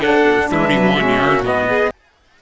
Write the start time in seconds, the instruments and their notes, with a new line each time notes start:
0.00 cello D4, saxophone D4, violin A4, trumpet F#5
0.51 cello G#3, violin B4, trumpet E5
0.72 cello F#3
0.96 cello G#3, saxophone C#4, violin F#4
1.21 cello A#3
1.45 saxophone B3, cello B3, trumpet D#5
1.68 violin G#4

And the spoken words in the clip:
at their 31 yard line.